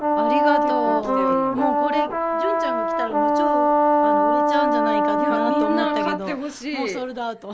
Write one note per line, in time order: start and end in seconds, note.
0.00 1.03 D4
1.05 1.57 C4
1.58 2.09 D4
2.11 3.10 E4
3.10 6.21 D4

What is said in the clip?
ありがとう。もうこれ純ちゃんが来たらもう超あの売れちゃうんじゃないかなと思ったけど。てほしい。もうソールドアウト。